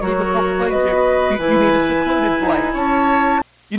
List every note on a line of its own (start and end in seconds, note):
0.00 0.69 F#3
0.00 1.37 F#4
0.00 0.68 A#4
0.00 0.68 C#5
0.68 1.37 B3
0.68 2.72 B4
0.68 1.37 D#5
1.37 2.05 E3
1.37 3.42 E4
1.37 2.75 G#5
2.05 2.39 E4
2.41 2.75 D#4
2.73 3.42 C#4
2.73 3.41 C#5
2.73 3.42 A5